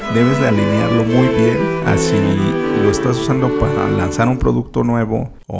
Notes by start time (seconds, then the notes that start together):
0.00 G#3 B3 B4 E5
0.52 E4 D5
1.04 A3 A4 C5
1.33 B4
1.56 E3 G4
1.82 C4 F#4 A4
2.08 E4
2.20 D#4
2.32 B3 E4 G4
2.61 D3
2.87 C#3 A3
3.13 A2
3.37 D3 D4 F#4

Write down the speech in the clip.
Debes de alinearlo muy bien así lo estás usando para lanzar un producto nuevo o